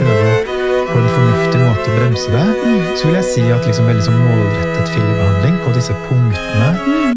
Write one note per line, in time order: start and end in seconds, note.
0.00 0.44 A3
0.00 0.46 A4
0.00 0.42 C5
0.00 0.23 E5
0.23 0.44 F#5
0.45 0.87 B3
0.45 0.85 F#4
0.45 1.72 B4
0.45 0.85 D#5
0.85 1.72 E3
0.85 1.69 G4
0.85 2.11 E5
1.71 2.12 A3
1.71 3.39 F#4
1.71 2.11 C5
2.11 3.36 B3
2.11 6.31 B4
2.11 3.37 D#5
3.36 6.30 E3
3.36 7.13 G#4
3.36 6.31 E5
6.31 6.74 C4
6.31 6.73 D#5
6.31 6.73 G#5
6.73 7.13 C#4
6.73 7.13 C#5
6.73 7.13 E5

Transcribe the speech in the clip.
prøve å på en fornuftig måte bremse det, Mm. så vil jeg si at liksom veldig sånn målrettet fillebehandling på disse punktene, Mm.